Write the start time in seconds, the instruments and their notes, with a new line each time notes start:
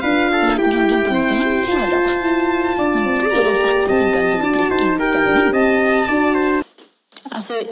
0.00 tuba D4, horn F4, trumpet B4, violin F5
0.32 trumpet A4
0.56 tuba E4, horn E4, trumpet G4, violin G5
1.08 tuba C4, trumpet C5
1.67 tuba F4, horn F4, violin A5
2.21 tuba E4
2.77 tuba D4, trumpet D5
3.04 tuba C4
3.29 tuba A#3, horn G4, violin A#5
3.87 tuba C4, trumpet D#5, violin A5
4.40 tuba D4, horn F#4, trumpet D5
4.69 tuba D#4, trumpet C5
4.98 horn G4, trumpet A#4, violin G5
5.25 tuba D4
5.51 tuba C4, trumpet D#5, violin A5
6.07 tuba D4, horn F#4, trumpet D5
6.34 trumpet C5